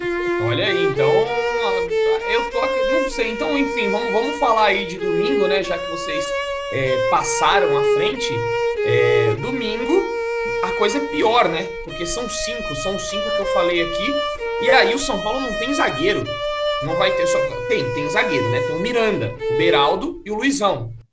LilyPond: \new Staff \with { instrumentName = "violin" } { \time 4/4 \tempo 4 = 96 f'4 g'8 a'8 ais'4 a'8 ais'8 | c''4 ais'2. | gis'4 cis''2 c''8 ais'8 | gis'4 ais'4 gis'4 ais'4~ |
ais'2. dis''4~ | dis''4 d''8 c''8 d''4 ais'4 | dis''2 d''4 c''4 | b'2. a'4 | }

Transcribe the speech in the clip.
Olha aí, então eu tô. Não sei, então, enfim, vamos, vamos falar aí de domingo, né? Já que vocês é, passaram à frente. É, domingo, a coisa é pior, né? Porque são cinco, são cinco que eu falei aqui. E aí o São Paulo não tem zagueiro. Não vai ter só. Tem, tem zagueiro, né? Tem o Miranda, o Beraldo e o Luizão.